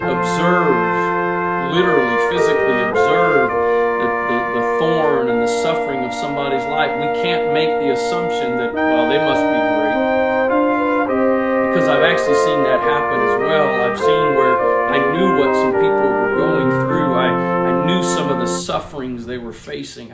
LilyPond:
<<
  \new Staff \with { instrumentName = "trumpet" } { \time 4/4 \tempo 4 = 103 c''2. d''4 | dis''4 f''4 d''2~ | d''4 f''2.~ | f''2. g''4~ |
g''2 f''4 dis''4~ | dis''2 d''4 dis''4 | c''4 d''4 c''4 ais'4~ | ais'4 a'2. | }
  \new Staff \with { instrumentName = "horn" } { \time 4/4 a'2. ais'4~ | ais'4 c''4 ais'2~ | ais'1~ | ais'1~ |
ais'4 c''4. b'8 c''4~ | c''2 ais'2 | c''4. gis'8 g'2~ | g'4 f'2. | }
  \new Staff \with { instrumentName = "trombone" } { \time 4/4 f'1 | g'4 f'2.~ | f'4 d'2.~ | d'2. dis'4~ |
dis'2 f'4 g'4~ | g'4 f'2 g'4 | f'2~ f'8 dis'8 d'4 | c'1 | }
  \new Staff \with { instrumentName = "tuba" } { \time 4/4 f2. ais4 | a8 g8 a4 ais2~ | ais1~ | ais2. dis'4 |
d'4 c'4 d'4 c'4~ | c'8 ais8 a4 ais8 gis8 g4 | a4 ais8 b8 c'4 g4 | e8 c8 f2. | }
>>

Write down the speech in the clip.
observe, literally, physically observe the, the, the thorn and the suffering of somebody's life, we can't make the assumption that, well, they must be great. Because I've actually seen that happen as well. I've seen where I knew what some people were going through. I, I knew some of the sufferings they were facing.